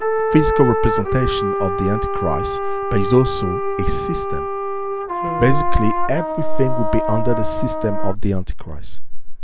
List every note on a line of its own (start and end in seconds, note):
0.00 1.02 A4
1.04 5.08 G4
5.08 6.10 F4
6.11 8.14 D#4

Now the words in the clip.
physical representation of the Antichrist, but it's also a system. Hmm. Basically, everything would be under the system of the Antichrist.